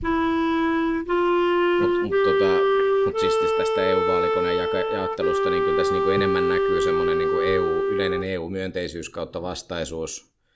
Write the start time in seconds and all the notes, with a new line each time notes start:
0.02 E4
1.06 F4
2.08 G4
3.11 A4
5.19 G4